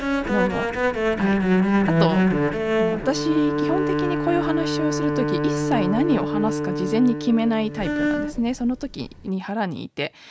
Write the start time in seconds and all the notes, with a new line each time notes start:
0.00 C#4
0.27 B3
0.50 A#3
0.74 B3
0.94 A3
1.19 G3
1.40 F#3
1.63 G3
1.87 E3
2.09 F#3
2.31 D3
2.52 A3
3.01 D3
7.83 D4